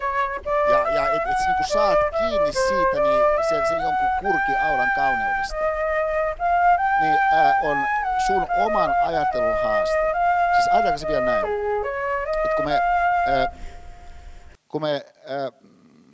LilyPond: \new Staff \with { instrumentName = "flute" } { \time 4/4 \tempo 4 = 142 cis''4 d''4 e''4 fis''4 | d''4 e''8 d''8 c''4 d''4 | e''4 fis''4 g''2~ | g''4 dis''2 f''4 |
g''2 gis''4 fis''4 | f''8 dis''8 f''8 fis''8 dis''2 | f''2 dis''4 gis'4 | cis''4 dis''4 f''2 | }